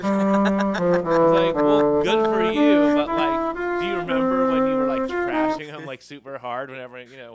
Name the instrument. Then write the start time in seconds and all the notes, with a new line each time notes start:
bassoon
0.02 G3
0.77 F3
1.03 E3
1.53 D3
2.06 A3
2.53 D4
3.06 E4
3.55 F4
4.07 C4
5.08 F4
5.31 D#4